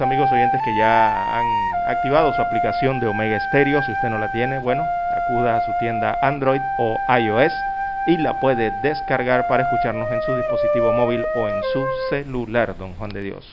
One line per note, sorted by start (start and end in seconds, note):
0.00 0.58 G5
0.58 1.15 A5
1.15 1.72 A#5
1.72 2.89 F5
2.89 4.64 G5
4.65 6.38 F5
6.38 9.29 G5
9.29 9.87 F5
9.89 10.47 D#5
10.47 11.04 D5
11.04 11.61 D#5
11.61 12.20 C5